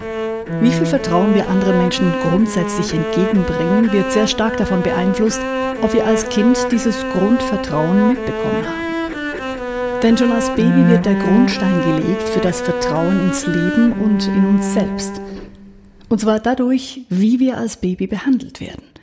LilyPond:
\new Staff \with { instrumentName = "cello" } { \time 4/4 \tempo 4 = 125 a4 e4 a4 b4 | c'4 gis4 a4 b4 | c'4 b2 c'4 | a4 b4 c'2 |
b4 a4 e'4 d'8 c'8 | b4 c'4 f4 g4 | c'4 a4 b4 cis'4 | d'4 g2. | }